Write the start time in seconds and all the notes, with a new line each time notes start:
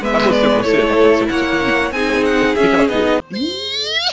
0.00 G#3 B3 B4 E5
0.31 D5
0.61 A3 E4 A4 C#5
1.29 A#3 C#5 F#5
1.91 C4 D#4 G#4 G#5
2.24 F#5
2.55 C#4 E5
2.88 B3 D#4 D#5